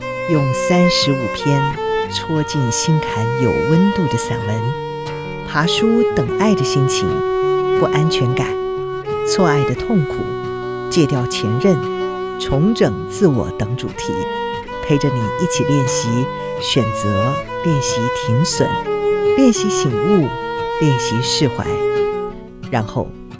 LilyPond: \new Staff \with { instrumentName = "violin" } { \time 4/4 \tempo 4 = 86 c''2 ais'8 a'8 ais'4~ | ais'1 | gis'4 fis'2.~ | fis'4 gis'4 fis'2~ |
fis'1 | ais'4 b'2. | cis''4 b'4. ais'8 gis'4 | fis'8 gis'8 ais'2 gis'4 | }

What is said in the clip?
用三十五篇戳进心坎、有温度的散文，爬书等爱的心情、不安全感、错爱的痛苦、戒掉前任、重整自我等主题。陪着你一起练习选择，练习停损，练习醒悟，练习释怀，然后